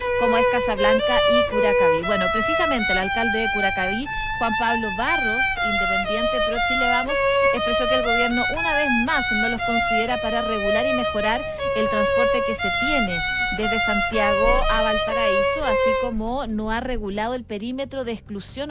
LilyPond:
\new Staff \with { instrumentName = "violin" } { \time 4/4 \tempo 4 = 119 b'4. c''8 d''4 b'4 | e''4. fis''8 g''2 | a''2 g''4 f''4 | dis''4 f''4 cis''4 dis''4 |
f''8 fis''8 gis''4 fis''4 f''4 | dis''2. cis''4~ | cis''4 f''4 fis''4 f''4 | cis''4 dis''4 cis''4 c''4 | }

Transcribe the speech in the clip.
como es Casablanca y Curacaví. Bueno, precisamente el alcalde de Curacaví, Juan Pablo Barros, independiente pro Chile Vamos, expresó que el gobierno una vez más no los considera para regular y mejorar el transporte que se tiene desde Santiago a Valparaíso, así como no ha regulado el perímetro de exclusión